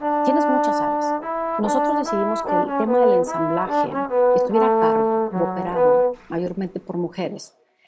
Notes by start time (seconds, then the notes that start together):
0.00 D4
1.21 E4
1.66 D4
2.04 E4
2.47 D4
2.66 C#4
2.86 B3
3.26 E4
3.68 D4
3.91 C#4
4.09 B3
4.50 A3
5.31 F#3
5.72 B3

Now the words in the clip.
tienes muchas áreas. Nosotros decidimos que el tema del ensamblaje estuviera a cargo o operado mayormente por mujeres,